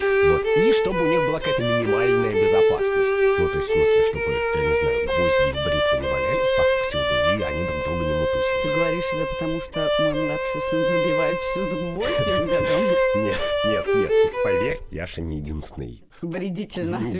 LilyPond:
\new Staff \with { instrumentName = "violin" } { \time 4/4 \tempo 4 = 130 g'4 a'4 b'4 c''8 d''8 | g'4 a'4 g'2 | a'4 ais'2 c''4 | d''4 c''2 d''4 |
c''1~ | c''4 d''4 c''2~ | c''2 d''4 c''4~ | c''4 d''4 g'8 a'8 b'4 | }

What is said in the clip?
Вот. И чтобы у них была какая-то минимальная безопасность. Ну, то есть, в смысле, чтобы, я не знаю, гвозди и бритвы не валялись повсюду, и они друг друга не мутузили. Ты говоришь это потому, что мой младший сын забивает всюду гвозди у меня дома. Нет, нет, нет, нет. Поверь, Яша не единственный Вредитель на свете.